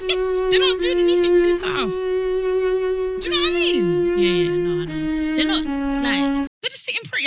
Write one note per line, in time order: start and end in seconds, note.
0.00 0.78 F#4
0.78 1.59 F4
1.60 3.22 F#4
3.24 4.86 F4
4.87 5.65 D#4
5.65 6.46 C#4